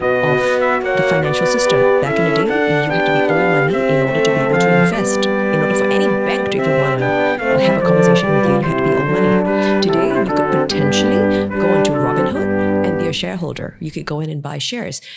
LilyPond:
<<
  \new Staff \with { instrumentName = "trumpet" } { \time 4/4 \tempo 4 = 146 dis''4. e''8 fis''4 d''4~ | d''4 e''4 fis''4 g''4 | f''4 e''2 f''4 | d''1 |
e''4 g''4 f''8 e''8 d''4~ | d''4 c''2 b'4 | a'8 b'16 c''16 a'4 g'2 | b'4 a'4 g'2 | }
  \new Staff \with { instrumentName = "horn" } { \time 4/4 b'2 cis''4 b'4~ | b'4 a'2 g'4~ | g'2 a'2 | g'1~ |
g'2 c''2 | b'4 g'4 a'4 g'4~ | g'4 fis'4 d'2 | g'4 fis'4 d'2 | }
  \new Staff \with { instrumentName = "horn" } { \time 4/4 fis'1 | g'4 e'4 d'2~ | d'4 c'2. | b1 |
c'4 d'4 c'4 a'4 | g'8 f'8 e'4 d'2 | e'4 d'8 c'8 b2 | d'4. c'8 b2 | }
  \new Staff \with { instrumentName = "cello" } { \time 4/4 b,4 b4 ais4 b4~ | b4 cis'4 d'4 b4~ | b4 c'4 a4 f4 | g1 |
c'4 b4 a8 g8 f4 | g4 c4 fis4 g4 | c4 d4 g,2 | g4 d4 g,2 | }
>>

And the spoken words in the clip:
of the financial system. Back in the day, you had to be old money in order to be able to invest. In order for any bank to even want to uh, have a conversation with you, you had to be old money. Today, you could potentially go onto Robinhood and be a shareholder. You could go in and buy shares.